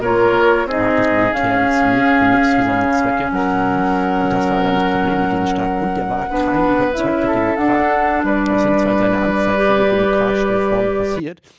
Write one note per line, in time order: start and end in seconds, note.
0.00 0.65 A#3
0.00 0.68 F4
0.00 0.66 A#4
0.00 0.69 C#5
0.65 1.31 C4
0.65 1.33 D#4
0.65 3.31 G#4
0.65 1.33 D#5
1.33 2.65 C#4
1.33 6.28 C#4
1.33 3.30 F5
2.65 3.31 C#3
3.31 6.27 F#3
3.31 6.29 A#4
3.31 6.93 F#5
6.28 6.95 B3
6.28 6.92 D4
6.28 7.26 B4
6.92 7.57 C#4
6.92 7.58 E4
6.92 7.56 E5
7.26 8.25 A4
7.56 8.23 D4
7.56 9.55 D4
7.56 8.22 F#5
8.23 11.20 G3
8.23 11.20 B4
8.23 11.20 D5
9.55 11.20 G4